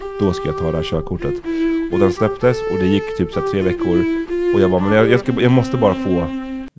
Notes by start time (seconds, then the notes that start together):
0.00 G4
1.19 F4
1.44 E4
1.91 F4
2.16 G4
2.40 A4
3.32 G4
3.60 F4
3.78 E4
4.28 F4
4.79 D4
4.98 G3
5.24 C4